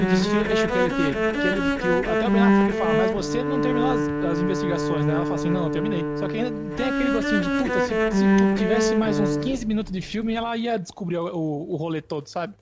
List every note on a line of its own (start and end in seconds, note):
0.00 0.22 F#3
0.22 0.44 G#3
0.46 0.69 A3
0.69 0.90 B3
0.90 1.12 C#4
1.13 1.34 A3
1.34 1.56 D4
1.56 1.79 C#4
1.80 2.02 B3
2.05 2.25 A3
2.25 2.70 G3
2.70 3.16 A3
3.16 6.77 D3
6.78 7.22 C#4
7.22 7.43 D4
7.43 7.65 C#4
7.67 7.89 B3
7.89 8.11 A3
8.11 8.57 G3
8.58 9.03 A3
9.04 9.49 D3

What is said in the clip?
o desfecho que ele teve. Que ele, que o, até o Ben Affleck fala, mas você não terminou as, as investigações, né? Ela fala assim, não, eu terminei. Só que ainda tem aquele gostinho de, puta, se, se tivesse mais uns 15 minutos de filme, ela ia descobrir o, o, o rolê todo, sabe?